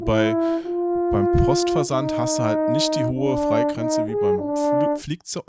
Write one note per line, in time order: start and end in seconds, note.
0.00 0.62 E4
0.63 1.88 F4
1.88 3.13 D#4
3.15 3.76 D4
3.76 4.07 D#4
4.08 4.38 G#4
4.38 5.01 D4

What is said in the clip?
bei, beim Postversand hast du halt nicht die hohe Freigrenze wie beim Fl Fliegzeug,